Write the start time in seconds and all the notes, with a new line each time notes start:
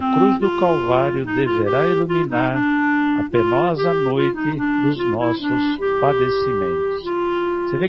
0.00 C4
0.39 F4
1.24 D#4
1.44 F4
1.65 G4
2.06 F4
2.28 D#4
2.51 D4
3.30 F4
3.75 G4
4.15 F4
4.33 D#4
4.55 D4
4.96 F4
5.17 E4
5.39 D4
5.78 G4
7.03 F4